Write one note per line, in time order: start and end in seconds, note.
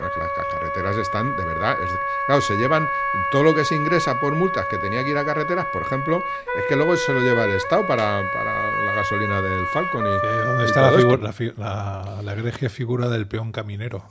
0.00 6.47 C#5
6.47 7.63 B4
7.63 9.98 C#5
9.99 11.14 D5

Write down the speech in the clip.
las carreteras están de verdad, claro, se llevan todo lo que se ingresa por multas que tenía que ir a carreteras, por ejemplo, es que luego se lo lleva el Estado para, para la gasolina del Falcon y ¿Dónde está la, figura, la, la, egregia figura del peón caminero?